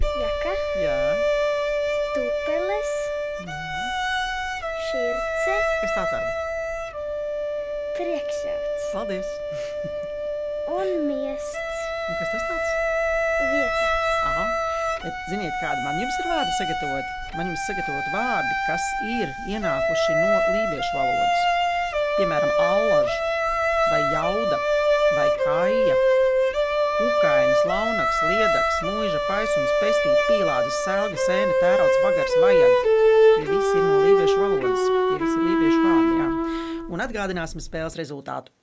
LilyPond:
\new Staff \with { instrumentName = "violin" } { \time 4/4 \tempo 4 = 52 d''2. fis''4 | e''2 d''2~ | d''2 e''2~ | e''4 fis''2 g''4~ |
g''4 e''4 f''4 d''4 | e''4 d''4 c''4 d''4 | e''4 d''2 c''4 | b'8 a'8 g'4 fis'8 e'4. | }